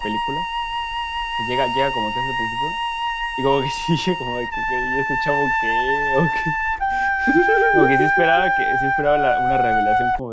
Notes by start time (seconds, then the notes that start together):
0.00 A#5
4.51 A5
6.79 G5
9.03 F#5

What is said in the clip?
película. Llega, llega como que es el principio. Y como que sigue como que, ¿y este chavo qué? ¿O qué? como que sí esperaba que, sí esperaba una revelación como